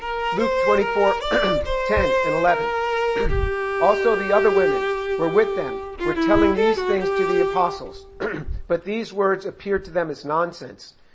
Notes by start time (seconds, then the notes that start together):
0.00 A#4
0.39 C5
0.79 A#4
1.20 D5
1.65 C5
2.47 A#4
3.28 G4
5.99 F4
6.16 E4
6.56 A4
6.76 F#4
7.00 G4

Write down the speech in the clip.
Luke 24:10 and 11 Also the other women were with them, were telling these things to the apostles. but these words appeared to them as nonsense,